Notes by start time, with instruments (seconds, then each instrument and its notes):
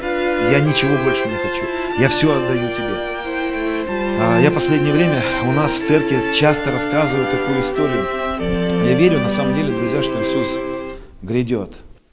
0.00 cello D4, viola F4, violin B4 F5
0.62 cello E4, viola G4, violin C5 G5
1.27 viola F4, cello F4, violin A5
1.60 cello E4
1.93 cello D4, violin D5
2.26 cello C4
2.54 cello A#3, violin G5
3.24 viola E4, violin C5
3.53 cello A3
3.87 cello G3, viola F4, violin A5
4.20 cello F3
4.50 cello C4, violin G5
4.83 violin D5
5.15 viola E4, violin C5
5.47 violin A#4
5.80 cello C#4, violin A4 A5
6.44 cello D4, viola D4, violin F5
7.08 cello B3, violin G4
7.72 viola C4, cello C4, violin E5
8.37 cello F3, violin A4 D5
9.03 cello G3, viola B3, violin G4
9.66 cello C3, viola E4, violin C5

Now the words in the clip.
я ничего больше не хочу, я все отдаю Тебе. А, я последнее время у нас в церкви часто рассказываю такую историю. Я верю на самом деле, друзья, что Иисус грядет